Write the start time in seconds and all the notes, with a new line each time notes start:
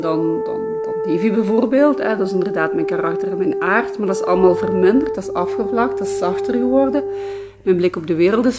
0.00 A4
1.76 G4
4.04 A4
5.21 G4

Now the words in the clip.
dan, dan, dan Davy bijvoorbeeld. Hè? Dat is inderdaad mijn karakter en mijn aard, maar dat is allemaal verminderd, dat is afgevlakt, dat is zachter geworden. Mijn blik op de wereld is